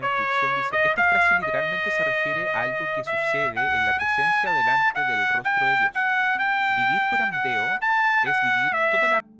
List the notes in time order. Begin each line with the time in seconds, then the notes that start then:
0.01 C#5
0.71 D#5
0.96 F5
1.41 D#5
3.06 E5
3.55 F#5
3.99 G#5
4.46 A5
4.94 F#5
5.44 G5
5.94 F#5
6.38 G5
7.32 F#5
7.81 A5
8.25 F#5
8.73 E5